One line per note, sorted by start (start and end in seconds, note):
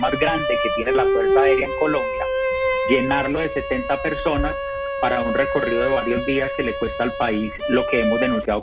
0.00 0.85 D5
0.85 1.64 G4
1.64 3.33 C5
3.36 7.58 C#5
7.59 8.43 D5